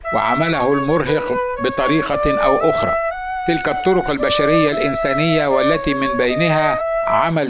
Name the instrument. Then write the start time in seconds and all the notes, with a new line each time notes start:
flute
0.03 E5
0.51 C#5
1.04 B4
1.56 C#5
2.09 D5
2.60 E5
3.10 F#5
4.17 D5
4.70 E5
5.49 D5
5.73 C#5
6.27 D#5
6.78 E5